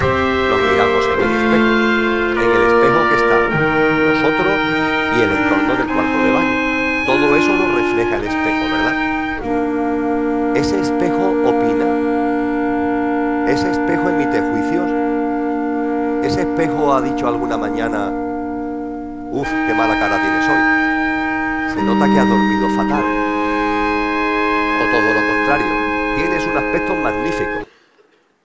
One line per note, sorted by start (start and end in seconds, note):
0.00 0.58 C4
0.00 1.17 G4
0.00 2.35 C5
0.00 1.17 E5
0.59 1.18 A#3
1.19 2.35 A3
1.19 3.53 F4
1.19 2.36 F5
2.35 3.53 A#3
2.35 5.88 A#4
2.35 3.50 D5
3.50 4.70 D#3
3.50 7.06 D#4
3.50 5.85 G5
4.71 5.30 D#4
5.32 5.87 D4
5.87 7.05 C4
5.87 7.06 C5
5.87 8.22 G#5
7.05 8.21 D4
7.05 8.23 F4
7.05 22.94 A#4
8.21 9.38 D#4
8.21 9.40 D#4
8.21 9.40 G5
9.40 19.42 A#3
9.40 19.42 D4
9.40 19.40 F5
19.42 21.76 D#4
19.42 27.64 D#4
19.42 21.76 G5
21.76 22.94 G3
21.76 22.93 A#5
22.93 27.64 G#3
22.93 27.64 C5
22.93 27.64 G#5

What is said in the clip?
Nos miramos en el espejo. En el espejo que está nosotros y el entorno del cuarto de baño. Todo eso lo refleja el espejo, ¿verdad? Ese espejo opina, ese espejo emite juicios, ese espejo ha dicho alguna mañana, uff, qué mala cara tienes hoy. Se nota que has dormido fatal. O todo lo contrario, tienes un aspecto magnífico.